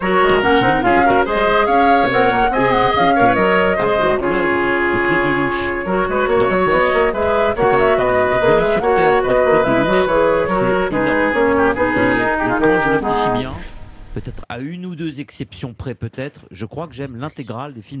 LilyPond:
<<
  \new Staff \with { instrumentName = "flute" } { \time 4/4 \tempo 4 = 143 cis''4 fis''4 f''4 dis''4 | f''4 fis''4 gis''8 fis''8 f''4 | dis''2 cis''2~ | cis''1 |
dis''4 e''4 fis''8 e''8 dis''4~ | dis''8 e''8 fis''4 dis''4 e''8 dis''8 | cis''2 b'4 cis''4 | b'4 ais'8 gis'8 ais'4 gis'4 | }
  \new Staff \with { instrumentName = "oboe" } { \time 4/4 ais'2 gis'8 ais'8 c''4 | cis''2 dis''4. cis''8~ | cis''4 c''4 gis'2~ | gis'2 ais'8 b'8 cis''4~ |
cis''4 b'4 cis''4 b'4~ | b'4 cis''4 b'2~ | b'4 ais'4 gis'4. g'8 | gis'4. g'16 f'16 g'4 dis'4 | }
  \new Staff \with { instrumentName = "clarinet" } { \time 4/4 fis'4 cis'8 dis'8 f'8 fis'8 gis'4~ | gis'4 ais'4 gis'4. ais'16 b'16 | ais'4 gis'8 fis'8 f'2~ | f'2 fis'2~ |
fis'4 gis'4 fis'2 | gis'4 fis'2 e'8 fis'8 | gis'4 fis'4 dis'4 cis'4 | dis'2~ dis'8 cis'8 b4 | }
  \new Staff \with { instrumentName = "bassoon" } { \time 4/4 fis8 gis8 ais8 c'8 cis'4 gis4 | cis'4 c'8 ais8 c'4 cis'4 | fis4 gis4 cis2~ | cis2 fis8 gis8 ais8 fis8 |
b8 ais8 gis4 ais4 b4 | ais8 gis8 ais4 b8 ais8 gis8 fis8 | e4 fis4 gis4 ais4 | b8 cis'8 dis'4 dis4 gis4 | }
>>